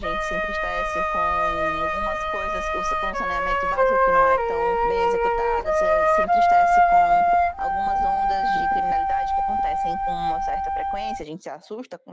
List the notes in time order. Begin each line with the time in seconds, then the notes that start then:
0.01 D#5
3.12 C#5
3.76 C5
4.37 A#4
5.64 D#5
6.26 F5
7.51 G5